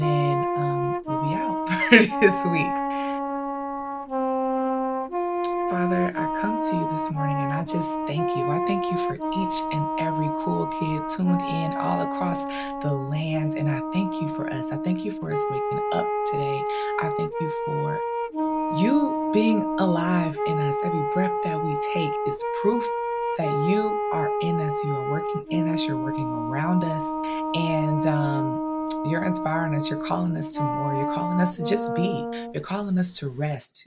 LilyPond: \new Staff \with { instrumentName = "saxophone" } { \time 4/4 \tempo 4 = 59 f'4 dis'4 cis'2 | c'4 f'4 dis'4 cis'8 dis'8 | f'4 dis'2 cis'4~ | cis'4 dis'2 gis'4~ |
gis'4 ais'4 dis'2 | gis'2 ais'4 gis'4~ | gis'4 dis'2.~ | dis'2 d'4 ais4 | }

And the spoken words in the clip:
then um, we'll be out for this week. Father, I come to you this morning and I just thank you. I thank you for each and every cool kid tuned in all across the land. And I thank you for us. I thank you for us waking up today. I thank you for you being alive in us. Every breath that we take is proof that you are in us. You are working in us. You're working around us. And um, you're inspiring us. You're calling us to more. You're calling us to just be. You're calling us to rest.